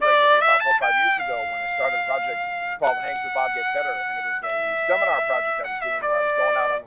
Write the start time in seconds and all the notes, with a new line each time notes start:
0.00 D5
0.41 E5
0.59 A5
0.81 G5
1.19 F5
2.82 F#5
4.42 E5
5.64 F#5
5.81 E5
6.01 D5